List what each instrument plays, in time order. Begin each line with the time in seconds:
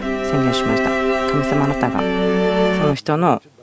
0.00 cello C4, viola C4, violin G4 E5
1.96 cello F#3, violin A4 D5
2.42 viola A3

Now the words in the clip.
宣言しました。神様あなたがその人の